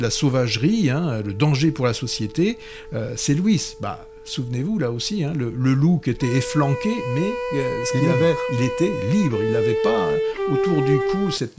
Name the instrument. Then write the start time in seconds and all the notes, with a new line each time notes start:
violin
0.00 A4
6.20 B4
9.31 A4
10.36 G4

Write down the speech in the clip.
la sauvagerie, hein, le danger pour la société, euh, c'est Louis. Bah, souvenez-vous là aussi, hein, le, loup qui était efflanqué, mais euh, ce qu'il avait, il était libre. Il n'avait pas autour du cou cette